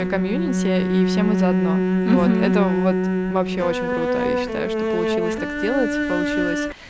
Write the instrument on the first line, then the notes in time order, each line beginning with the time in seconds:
cello
0.00 F#3
3.60 B3
4.47 A3
5.36 D4